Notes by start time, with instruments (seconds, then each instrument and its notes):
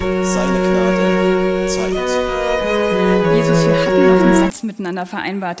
0.00 cello F#3, viola F#4, violin A#4 C#5
1.91 cello B3, violin B4 D#5
2.27 cello A#3
2.59 cello G#3, viola G#4
2.91 cello F#3
3.22 cello E3, violin C#5
3.84 cello F#3, viola F#4, violin A#4
4.19 viola E4